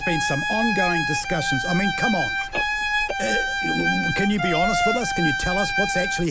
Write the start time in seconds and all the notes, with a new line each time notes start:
0.00 G#5
1.24 G5
2.52 G#5
3.09 G5
4.38 F5
5.00 G5